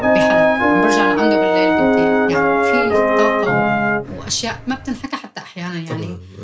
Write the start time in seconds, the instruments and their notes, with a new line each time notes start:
0.00 tuba C4, trombone D#4, horn D#5, trumpet G#5
0.59 tuba D4, trombone F4, horn A#4
1.16 tuba D#4, trombone D#4, trumpet F#5
1.75 tuba C4, horn G#4
2.28 tuba C#4, trombone C#4, trumpet F5
2.90 tuba G#3, trombone C4, trumpet D#5
3.45 tuba C#3, trombone G#3, trumpet F5